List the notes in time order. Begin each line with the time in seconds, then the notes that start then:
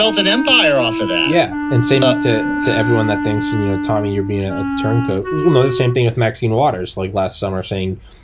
0.00 D#4
0.73 E4
1.47 D4
4.44 C#4
5.21 F#4